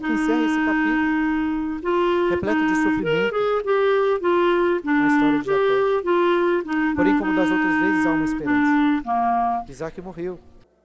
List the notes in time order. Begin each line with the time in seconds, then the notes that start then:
0.00 D#4
1.82 F4
2.44 D#4
3.02 A#4
3.31 G#4
3.64 G4
4.20 F4
4.83 D4
5.45 G4
6.03 F4
6.64 D#4
6.94 D4
7.20 D#4
8.42 D4
9.04 A#3